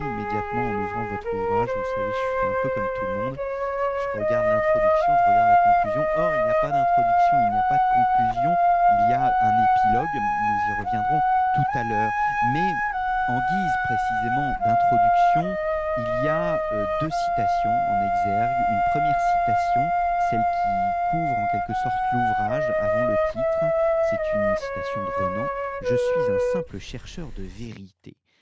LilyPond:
\new Staff \with { instrumentName = "flute" } { \time 4/4 \tempo 4 = 72 gis'4. ais'8 c''2 | cis''4 dis''4 f''4 dis''4 | f''4 fis''4 f''4 fis''4 | gis''4 fis''4 gis''4. fis''8~ |
fis''4. f''4 dis''4.~ | dis''8 f''2.~ f''8~ | f''2 fis''4 dis''4 | e''4 dis''8 cis''4. b'4 | }